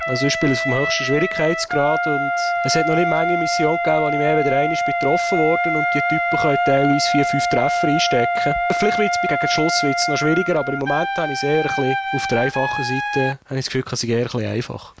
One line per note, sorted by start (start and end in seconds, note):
0.00 1.67 E5
1.69 10.85 F5
10.85 12.52 G5
12.52 13.33 G#5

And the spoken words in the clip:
Also ich spiele es vom höchsten Schwierigkeitsgrad und es hat noch nicht Menge Missionen gegeben, wo ich mehr wieder einmal betroffen worden und die Typen können teilweise vier, fünf Treffer einstecken. Vielleicht wird es gegen den Schluss wird's noch schwieriger, aber im Moment habe ich es eher ein bisschen auf der einfachen Seite, habe ich das Gefühl, es eher ein einfach.